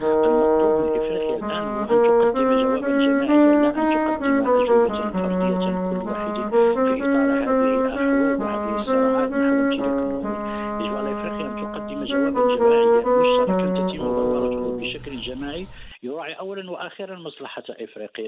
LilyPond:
\new Staff \with { instrumentName = "bassoon" } { \time 4/4 \tempo 4 = 129 dis2. gis4 | ais4 c'4 cis'4 d'4 | dis'4 cis'8 b8 ais8 gis8 fis4~ | fis4 gis4 ais8 c'8 cis'4 |
c'4 cis'4 gis4 c'4 | cis'4 cis4 gis2~ | gis2 cis'8 b8 ais4 | b4 fis4 b,2 | }